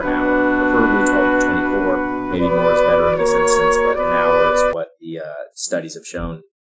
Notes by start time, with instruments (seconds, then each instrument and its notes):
0.00 bassoon B2, clarinet D4, oboe F#4, flute B4
2.37 bassoon B3, clarinet F#4, oboe B4, flute D5
3.17 bassoon A#3, flute C#5, oboe C#5
3.94 bassoon B3, oboe B4, flute D5